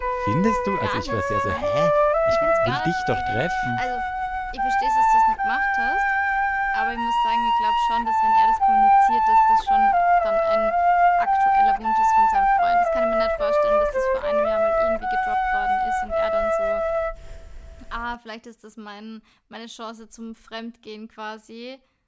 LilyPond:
\new Staff \with { instrumentName = "flute" } { \time 4/4 \tempo 4 = 112 b'2 cis''4 d''4 | e''4 fis''2.~ | fis''8 g''8 a''4 g''2~ | g''4 ais''2 a''4 |
g''4 a''4 g''8 f''8 e''4 | f''4 g''4 a''4 g''8 f''8 | e''4 d''4 c''8 d''8 e''4 | fis''2 e''2 | }